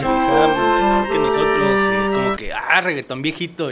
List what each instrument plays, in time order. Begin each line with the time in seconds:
0.00 bassoon C4, clarinet E4, oboe C5, flute G5
0.29 bassoon A#3
0.54 bassoon A3, clarinet F4, flute A5
0.79 bassoon G3
1.03 bassoon A3, clarinet G4, flute A#5
1.32 oboe D5
1.59 bassoon G3
2.11 oboe E5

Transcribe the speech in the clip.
chaviza menor que nosotros. Y es como que, ah, reggaetón viejito.